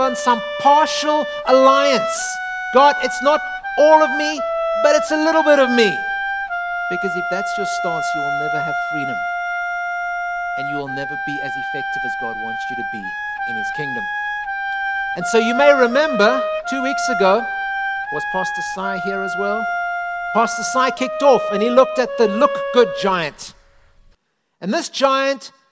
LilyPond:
\new Staff \with { instrumentName = "clarinet" } { \time 4/4 \tempo 4 = 83 d''2 e''4 fis''4~ | fis''4 g''4 e''4 g''4~ | g''4 f''2.~ | f''2. g''4~ |
g''2 gis''8 g''8 gis''4 | g''4 f''4 dis''4 f''4 | g''4 gis''4 f''2~ | f''4 dis''4. cis''4. | }